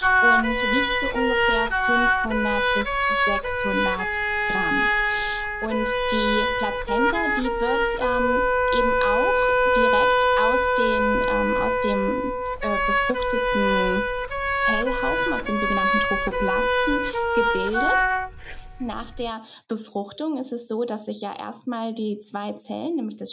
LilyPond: \new Staff \with { instrumentName = "oboe" } { \time 4/4 \tempo 4 = 105 fis'8. b'4~ b'16 ais'4 fis'4 | b'4 cis''4 b'4 gis'4~ | gis'2 b'2 | ais'8 gis'8 ais'4 b'2~ |
b'1~ | b'2 cis''4 b'4~ | b'4 cis''4 b'4 cis''4~ | cis''8 b'4. ais'4 fis'4 | }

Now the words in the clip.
und wiegt so ungefähr 500 bis 600 Gramm. Und die Plazenta, die wird ähm, eben auch direkt aus den ähm, aus dem äh, befruchteten Zellhaufen, aus dem sogenannten Trophoblasten gebildet. Nach der Befruchtung ist es so, dass sich ja erstmal die zwei Zellen, nämlich das